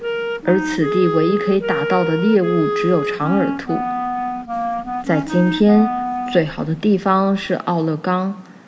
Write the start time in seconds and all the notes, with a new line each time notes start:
0.00 A#4
0.42 D#4
0.79 G#4
1.59 A#4
2.39 G#4
3.19 C#4
3.65 B3
4.45 A#3
4.83 B3
5.04 C#4
5.25 D#4
5.63 B3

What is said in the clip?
而此地唯一可以打到的猎物只有长耳兔。在今天，最好的地方是奥勒冈，